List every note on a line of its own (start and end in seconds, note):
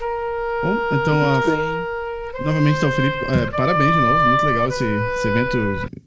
0.00 2.33 A#4
2.33 3.51 C5
3.51 4.68 D5
4.68 5.86 B4